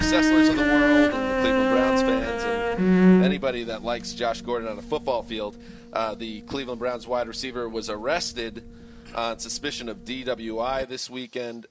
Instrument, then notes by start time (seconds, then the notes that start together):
cello
0.00 D#4
0.56 D4
1.11 C4
2.23 A#3
2.77 F#3
3.31 A#3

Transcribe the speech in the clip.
Sesslers of the world and the Cleveland Browns fans and anybody that likes Josh Gordon on a football field. Uh, the Cleveland Browns wide receiver was arrested on suspicion of DWI this weekend.